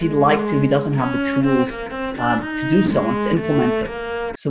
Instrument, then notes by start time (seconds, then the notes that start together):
cello
0.01 G#3
1.01 C#4
1.44 C4
1.69 A#3
1.90 C4
2.17 D4
2.41 D#4
2.91 G#3
3.37 A3
3.86 A#3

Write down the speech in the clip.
he'd like to, he doesn't have the tools um, to do so and to implement it. So